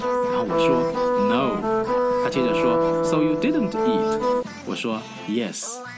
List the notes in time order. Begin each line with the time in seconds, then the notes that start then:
0.00 B3
0.48 E3
0.92 B3
1.38 G#3
1.61 A3
1.85 B3
2.32 E3
3.72 A3
4.19 B3